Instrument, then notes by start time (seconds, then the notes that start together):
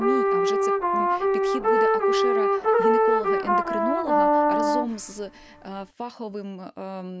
trombone
0.00 G4
0.81 F4
1.20 G4
1.63 A4
2.00 G4
2.64 A4
2.73 A#4
2.82 A4
3.23 G4
3.46 F4
3.65 E4
4.06 D4